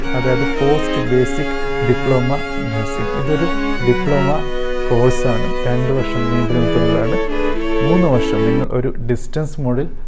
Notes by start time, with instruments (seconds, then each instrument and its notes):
0.00 cello A#3, viola C#4, violin A#4 F#5
0.55 cello C4, viola D#4, violin D#5
0.80 violin G#4
1.06 cello C#4, viola C#4, violin F5
1.63 cello C#3
2.17 cello C#4
2.72 viola G#4, violin C#5
2.98 cello B3
3.25 cello A#3, viola C#4, violin F#5
3.52 cello G#3
3.77 cello F#3, viola F#4, violin B4
4.06 violin A#4 E5
4.31 cello B3, violin B4 D#5
5.66 cello A3
5.95 cello G#3, viola E4, violin E5
6.48 cello E3, violin G#4 D5
7.03 cello A3, violin A4 C#5
7.27 viola D4, violin G#4 B4
7.54 viola E4, violin A4
7.60 violin C#5
8.11 viola C#4, violin E4 A4
8.40 cello G3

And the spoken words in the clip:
അതായത് പോസ്റ്റ് ബേസിക് ഡിപ്ലോമ നഴ്സിംഗ് ഇതൊരു ഡിപ്ലോമ കോഴ്സാണ് രണ്ട് വർഷം നീണ്ടു നിൽക്കുന്നതാണ്. മൂന്ന് വർഷം നിങ്ങൾ ഒരു ഡിസ്റ്റൻസ് മോഡിൽ